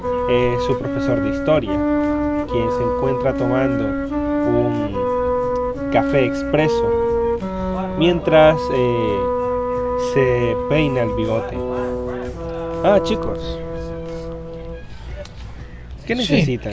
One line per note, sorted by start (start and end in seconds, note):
0.00 0.79 B3
0.79 1.61 C#4
1.65 2.47 D4
2.47 3.26 B3
3.26 4.08 C#4
4.08 4.91 D4
4.92 5.74 B3
5.74 6.56 C#4
6.56 7.38 A#3
7.39 8.22 F#3
8.22 11.50 B3
11.50 12.32 B2
12.32 14.79 E3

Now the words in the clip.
es su profesor de historia, quien se encuentra tomando un café expreso mientras eh, se peina el bigote. Ah, chicos. ¿Qué Sí, necesitan?